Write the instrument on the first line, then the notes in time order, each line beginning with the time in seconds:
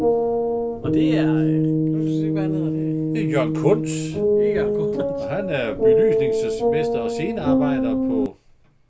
tuba
0.00 A#3
0.84 D#3
4.14 G#3
4.94 C#4
5.79 A3
6.59 A#3
7.45 C4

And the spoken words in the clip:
Og det er... Øh, kan du se, hvad han hedder? Det, Det er Jørgen Kunz, det er Jørgen Kuhn. og han er belysningsmester og scenearbejder på,